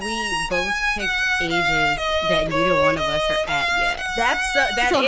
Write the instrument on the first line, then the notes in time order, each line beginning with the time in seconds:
violin
0.00 A#5
0.51 G#5
0.99 F#5
1.50 F5
1.97 D#5
2.50 C#5
2.96 D#5
3.47 F5
3.97 F#5